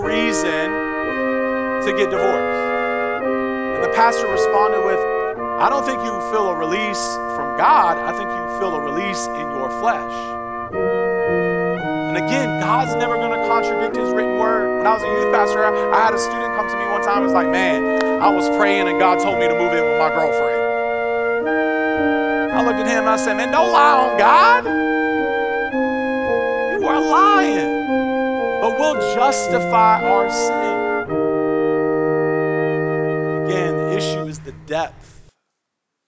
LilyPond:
<<
  \new Staff \with { instrumentName = "trumpet" } { \time 4/4 \tempo 4 = 56 dis''2 f''4 dis''4~ | dis''4 d''2.~ | d''2 dis''4 fis''4 | f''4 dis''2 d''4 |
dis''4 f''2. | g''4 gis''2 g''4 | gis''4 g''2 f''4~ | f''4 dis''2. | }
  \new Staff \with { instrumentName = "horn" } { \time 4/4 ais'4 c''4 d''4 c''4~ | c''4 ais'2.~ | ais'1~ | ais'8 gis'8 fis'4 b'4 ais'4~ |
ais'8 a'8 ais'4 d''2 | dis''2 d''4 ais'4 | c''4 ais'4 c''2 | ais'8 gis'8 g'2. | }
  \new Staff \with { instrumentName = "trombone" } { \time 4/4 g'2 gis'4 g'4 | fis'4 f'2.~ | f'2 ais4 dis'4 | d'4 dis'4 f'2 |
dis'4 d'8 f'8 ais'2~ | ais'4 c''4 f'4 dis'4~ | dis'1 | d'4 ais2. | }
  \new Staff \with { instrumentName = "tuba" } { \time 4/4 dis'4 c'4 b4 c'8 ais8 | a4 ais2.~ | ais2 fis8 f8 dis4 | ais4 b4 gis4 ais4 |
c'4 d'4 ais2 | dis'8 d'8 c'4 ais4 dis'8 cis'8 | c'8 ais8 dis'8 d'8 c'8 ais8 gis8 f8 | ais4 dis2. | }
>>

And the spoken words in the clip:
reason to get divorced. And the pastor responded with, I don't think you feel a release from God. I think you feel a release in your flesh. And again, God's never going to contradict his written word. When I was a youth pastor, I, had a student come to me one time and was like, Man, I was praying and God told me to move in with my girlfriend. I looked at him and I said, Man, don't lie on God. You are lying. But we'll justify our sin. Again, the issue is the depth